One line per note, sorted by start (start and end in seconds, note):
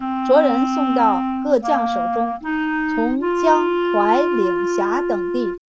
0.00 1.60 C4
1.60 2.40 A#3
2.40 3.18 D#4
3.18 5.58 F4